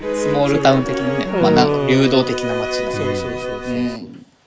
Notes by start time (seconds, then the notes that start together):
0.00 G#3 D#4 G#4 B4
0.41 C#4 E4 C#5
0.63 B3 D#4
0.82 A#3 C#4 F#4
1.06 G#4
1.25 F#3 F#4 A#4
1.68 B3 B4 D#5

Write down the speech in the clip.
スモールタウン的にね。まあ流動的な街なんで。そうそうそうそう。う、ん